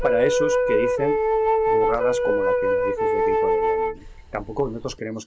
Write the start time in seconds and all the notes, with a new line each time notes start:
0.00 B4
0.97 A4
1.99 B4
2.96 A4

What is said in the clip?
para esos que dicen burradas como la que me dices de equipo de llano. ¿no? Tampoco nosotros queremos